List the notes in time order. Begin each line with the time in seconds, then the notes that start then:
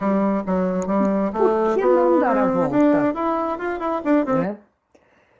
0.00 G3
0.46 F#3
0.86 G3
1.32 A3
1.80 B3
2.25 C4
2.70 D4
3.14 E4
3.58 F4
3.79 E4
4.04 D4
4.25 C4